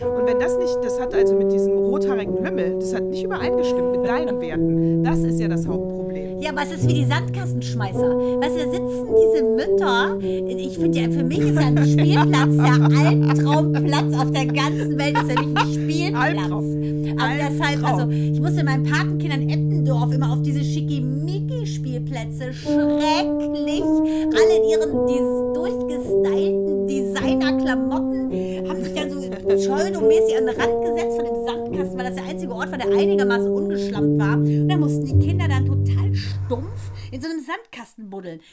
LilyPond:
\new Staff \with { instrumentName = "tuba" } { \time 4/4 \tempo 4 = 53 b4 g4 fis4 b4 | e4 fis4 b,4 b4 | a8 g8 fis8 e8 d2~ | d1~ |
d1 | d'4 dis'8 a8 b4 g4 | c'4 fis4 g8 a8 ais4 | fis4 g4 d4 g,4 | }